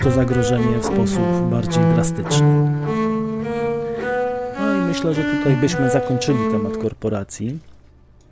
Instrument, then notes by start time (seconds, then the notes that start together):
double bass
0.02 C4
0.30 B3
0.56 A3
0.89 G3
1.14 F3
1.70 E3
2.29 D3
2.86 A3
3.42 A#3
4.01 B3
4.54 C#4
5.15 D4
5.71 B3
6.28 A3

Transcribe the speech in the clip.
to zagrożenie w sposób bardziej drastyczny. No i myślę, że tutaj mhm. byśmy zakończyli temat korporacji.